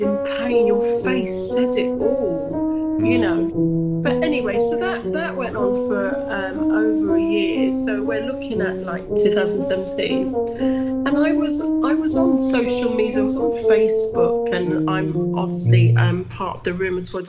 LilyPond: \new Staff \with { instrumentName = "tuba" } { \time 4/4 \tempo 4 = 119 cis'4 ais4 fis4 b4 | cis'4 dis'4 e'4 e4 | b4 ais4 fis4 b4 | cis'4 dis'4 e'4 c'4 |
cis'4 fis4 gis4 cis'4 | c'8 ais8 c'4 d'4 dis'4 | c'4 b4 c'8 ais8 a4 | ais4 dis4 f4 ais,4 | }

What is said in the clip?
in pain. Your face said it all, mm. you know. But anyway, so that, that went on for um, over a year. So we're looking at like 2017. And I was I was on social media, I was on Facebook, and I'm obviously um, part of the rheumatoid